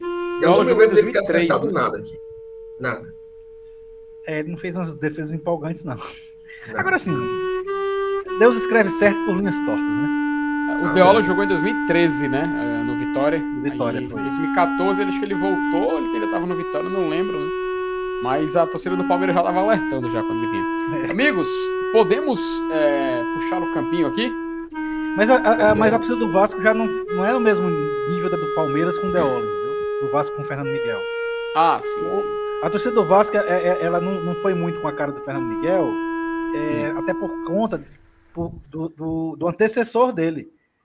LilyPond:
\new Staff \with { instrumentName = "clarinet" } { \time 4/4 \tempo 4 = 51 f'4 a'2.~ | a'2 fis'8 g'8 fis'8 e'8 | d'1 | cis'4 d'8 e'8 fis'2 |
cis'8 dis'8 e'4 fis'4 e'4~ | e'4 dis'4 e'8 fis'8 gis'4~ | gis'2 ais'4 gis'4~ | gis'2 e'2 | }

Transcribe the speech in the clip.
Eu não me lembro dele ter acertado né? nada aqui. Nada. É, ele não fez umas defesas empolgantes, não. não Agora, assim, Deus escreve certo por linhas tortas, né? O ah, Deola jogou em 2013, né? É, no Vitória. No Vitória, Aí, foi. Em 2014, ele, acho que ele voltou, ele ainda estava no Vitória, não lembro, né? Mas a torcida do Palmeiras já estava alertando já quando ele vinha. É. Amigos, podemos é, puxar o campinho aqui? Mas a, a, a, mas a torcida do Vasco já não, não é o mesmo nível da do Palmeiras com o Deola, entendeu? Do Vasco com o Fernando Miguel. Ah, sim, o, sim. A torcida do Vasco, é, é, ela não, não foi muito com a cara do Fernando Miguel, é, até por conta por, do, do, do, antecessor dele,